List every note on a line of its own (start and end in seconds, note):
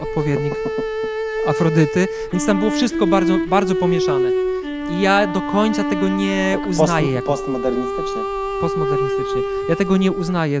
0.00 2.31 A4
2.31 2.89 D4
2.90 3.47 E4
3.47 4.62 F#4
4.62 6.89 D4
6.89 10.35 G4